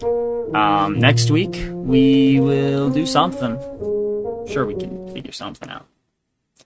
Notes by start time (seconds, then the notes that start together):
0.01 A#3
0.48 D#3
0.95 A#2
1.42 F3
1.88 A3
2.34 A#3
2.84 C4
3.31 C#4
3.79 G#3
4.24 A#3
4.49 G#3
4.74 F#3